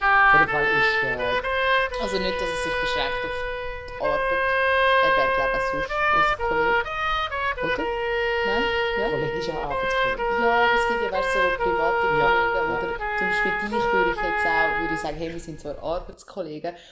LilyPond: \new Staff \with { instrumentName = "oboe" } { \time 4/4 \tempo 4 = 127 g'4 a'4. b'8 c''4 | b'1~ | b'8 c''2.~ c''8~ | c''8 d''4 ais'4 dis''4 cis''8 |
b'8 ais'2.~ ais'8~ | ais'8 c''4 ais'2 c''8~ | c''8 ais'2. gis'8~ | gis'4 ais'4 gis'2 | }